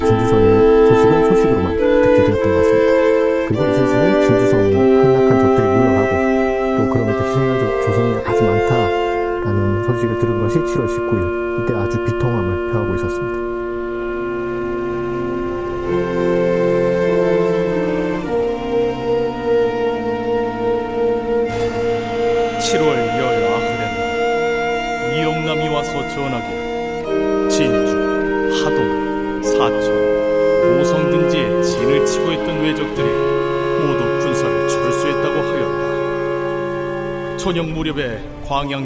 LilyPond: <<
  \new Staff \with { instrumentName = "violin" } { \time 4/4 \tempo 4 = 51 a'4. b'8 c''4 d''4 | e''2. f''4 | d''1~ | d''4. c''2 ais'8~ |
ais'2~ ais'16 f''4.~ f''16~ | f''2. dis''4 | ais'4 c''2. | cis''1 | }
  \new Staff \with { instrumentName = "viola" } { \time 4/4 e'2 a'4 g'4~ | g'2 c''2 | ais'1~ | ais'4. a'2 ais'8~ |
ais'1~ | ais'1~ | ais'4 gis'2.~ | gis'1 | }
  \new Staff \with { instrumentName = "clarinet" } { \time 4/4 c'4. d'8 e'4 d'4 | c'2 g'4 f'4~ | f'1~ | f'2. dis'8 d'8~ |
d'1~ | d'2. dis'4~ | dis'2 f'4 fis'8 dis'8 | f'1 | }
  \new Staff \with { instrumentName = "tuba" } { \time 4/4 a2. b4 | c'2~ c'8 ais8 a4 | ais1~ | ais4. f2 ais8~ |
ais1~ | ais2. g4~ | g4 gis4 f4 gis4 | cis1 | }
>>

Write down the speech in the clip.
진주성의 소식은 소식으로만 듣게 되었던 것입니다. 그리고 이순신은 진주성 함락한 적들이 물러가고 또 그럼에도 희생한 조선인이 아주 많다라는 소식을 들은 것이 7월 19일 이때 아주 비통함을 표하고 있었습니다. 7월 열아흘의 날 이영남이 와서 전하기를 진주, 하동, 사천, 고성 등지에 진을 치고 있던 왜적들이 모두 군사를 철수했다고 하였다. 저녁 무렵에 광양